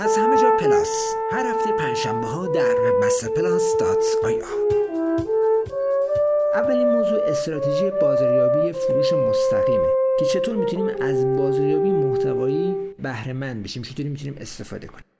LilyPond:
\new Staff \with { instrumentName = "horn" } { \time 4/4 \tempo 4 = 148 a'4. gis'8 a'2~ | a'2 b'2 | a'2. gis'4 | e'4 a'4 cis''4 d''4~ |
d''2~ d''8 cis''4 d''8~ | d''4. c''2~ c''8~ | c''2 ais'8 a'8 g'4~ | g'1 | }